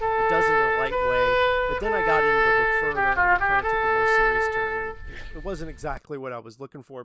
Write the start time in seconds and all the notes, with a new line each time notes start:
0.00 A4
0.90 B4
1.83 A4
2.95 G4
3.15 F4
3.39 G4
3.62 A4